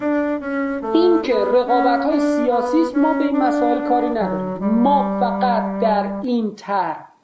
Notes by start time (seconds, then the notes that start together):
0.00 D4
0.40 C#4
0.81 A3
1.29 B3
1.66 C#4
2.09 D4
2.49 B3
2.92 C#4
3.32 D4
4.19 F#3
4.59 G3